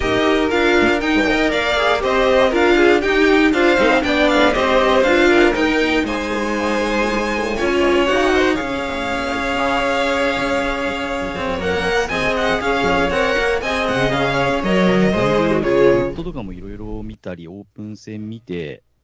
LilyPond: <<
  \new Staff \with { instrumentName = "violin" } { \time 4/4 \tempo 4 = 119 dis''4 f''4 g''4 f''4 | dis''4 f''4 g''4 f''4 | g''8 f''8 dis''4 f''4 g''4 | gis''1 |
fis''4 f''2.~ | f''2. fis''4 | gis''8 fis''8 f''4 fis''4 gis''8 fis''8 | f''4 dis''2 cis''4 | }
  \new Staff \with { instrumentName = "violin" } { \time 4/4 ais'2~ ais'8 dis''8 d''4 | c''4 ais'8 gis'8 g'4 c''4 | d''4 c''4. ais'4. | c''2. cis''4~ |
cis''8 c''8 cis''2.~ | cis''1 | dis''4 cis''2 dis''4~ | dis''8 cis''4. c''4 gis'4 | }
  \new Staff \with { instrumentName = "viola" } { \time 4/4 g'4 f'4 dis'8 ais'4 gis'8 | g'4 f'4 dis'4 f'8 dis'8 | d'4 g'4 f'4 dis'4~ | dis'2. f'4 |
fis'4 gis'2.~ | gis'2. ais'4 | gis'2 ais'4 gis'4~ | gis'4 ais'4 gis'8. fis'16 f'4 | }
  \new Staff \with { instrumentName = "cello" } { \time 4/4 dis'4 d'4 dis'4 ais4 | c'4 d'4 dis'4 d'8 c'8 | b4 c'4 d'4 dis'4 | gis2. cis'4 |
dis'4 cis'2.~ | cis'2~ cis'8 c'8 ais4 | c'4 cis'4 c'8 ais8 c'4 | cis'4 fis4 gis4 cis4 | }
>>